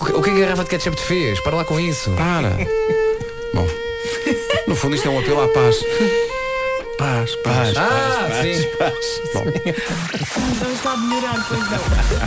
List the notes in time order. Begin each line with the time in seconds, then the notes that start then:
0.05 G4
0.55 C5
2.65 A4
3.16 A#4
5.27 A4
5.80 A#4
6.29 C5
6.83 A#4